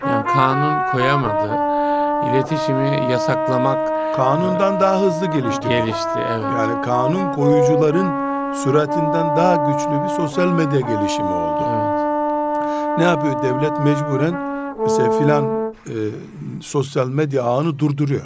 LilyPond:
\new Staff \with { instrumentName = "trombone" } { \time 4/4 \tempo 4 = 122 cis'8 f'8 fis'4 f'8 dis'8 d'4~ | d'4 dis'2.~ | dis'2. cis'8 dis'8 | e'4 cis'4 dis'8 cis'8 b4 |
cis'2 d'2~ | d'4 cis'4 d'2~ | d'1~ | d'4 cis'4 a2 | }